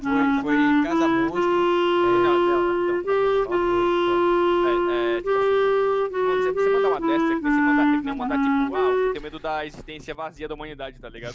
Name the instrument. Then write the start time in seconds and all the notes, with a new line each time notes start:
clarinet
0.00 C#4
0.44 D4
0.87 E4
1.32 F4
3.04 G4
3.48 F4
5.23 G4
6.10 F#4
6.53 G4
6.98 E4
7.40 D4
8.02 C#4
8.17 B3
8.27 C#4
8.71 F#4